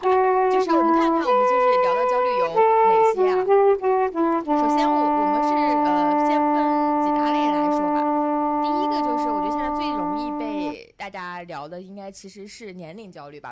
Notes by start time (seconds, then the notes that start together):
0.02 F#4
0.65 E4
1.24 B4
2.53 A4
3.14 F#4
3.44 G4
3.78 F#4
4.10 E4
4.42 D4